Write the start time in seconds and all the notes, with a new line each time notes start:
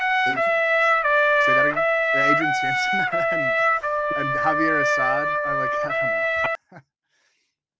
0.00 F#5
0.36 E5
1.03 D5
1.75 E5
2.40 F#5
3.11 E5
3.82 D5
5.88 E5